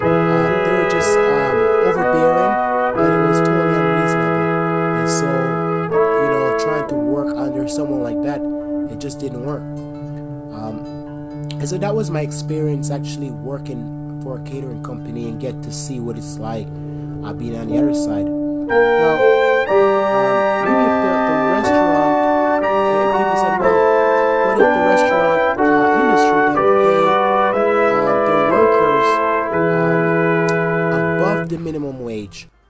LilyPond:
<<
  \new Staff \with { instrumentName = "trumpet" } { \time 4/4 \tempo 4 = 61 e''2 dis''4 e''4~ | e''2 cis''4 fis''4~ | fis''1~ | fis''1~ |
fis''2. g''4 | ais''4 a''2 ais''4 | a''4 g''4 fis''4 d''4 | e''8 d''8 c''4 b'2 | }
  \new Staff \with { instrumentName = "horn" } { \time 4/4 b'1~ | b'2 a'2~ | a'1~ | a'1~ |
a'2. ais'8 c''8 | d''4 dis''4 d''2 | c''4 b'4 a'4 b'4~ | b'4. a'8 gis'2 | }
  \new Staff \with { instrumentName = "trombone" } { \time 4/4 gis'2 fis'4 gis'4~ | gis'2 e'4 d'4~ | d'1~ | d'1~ |
d'1 | g'2 fis'4 g'8 fis'8 | e'4 d'8 e'8 fis'4 g'8 fis'8 | e'1 | }
  \new Staff \with { instrumentName = "tuba" } { \time 4/4 e8 fis8 gis8 a8 b4 e4~ | e2 a4 d'4~ | d'4 d2.~ | d1~ |
d2 d'4 ais8 a8 | g4 c'4 d'4 g4 | a4 b8 cis'8 d'4 g4 | gis4 a4 e2 | }
>>